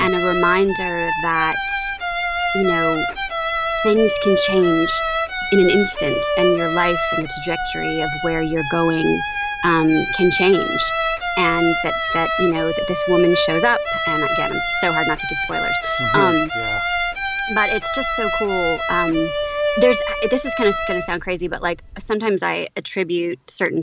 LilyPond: \new Staff \with { instrumentName = "violin" } { \time 4/4 \tempo 4 = 91 e''4 a''4 g''4 f''4 | e''8 f''16 g''16 e''4 d''4 e''4 | fis''4 d''4 e''4 fis''4~ | fis''4 gis''2 g''4 |
e''4 f''4 e''4 d''4~ | d''4 e''4 f''4 g''8 f''8 | e''4 f''4 g''4 e''4 | f''8 e''8 d''2 e''4 | }